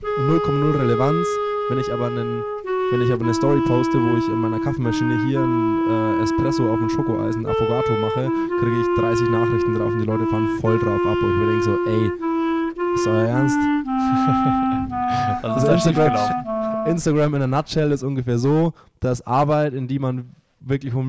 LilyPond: \new Staff \with { instrumentName = "clarinet" } { \time 4/4 \tempo 4 = 113 gis'1~ | gis'4 fis'4 e'2~ | e'4 dis'4 e'2~ | e'2 a'4. e'8 |
f'2. e'4 | f'2. e'4 | f'4 d'4 c'2 | b4 a4 b4 a4 | }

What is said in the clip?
0,0 Relevanz. Wenn ich aber einen wenn ich aber eine Story poste, wo ich in meiner Kaffeemaschine hier ein äh, Espresso auf ein Schokoeis, ein Affogato mache, kriege ich 30 Nachrichten drauf und die Leute fahren voll drauf ab, wo ich mir denke so, ey, ist euer Ernst? also ist also Instagram, Instagram in a nutshell ist ungefähr so, dass Arbeit, in die man wirklich, wo man